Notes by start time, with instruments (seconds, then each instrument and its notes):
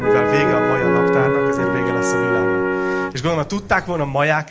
0.00 tuba G#3, horn D#4, trombone G#4, trumpet B4
0.41 tuba F#3
0.78 tuba F3, trombone C#4, horn G#4
1.19 tuba C#3
1.56 tuba F#3, horn F#4, trumpet A#4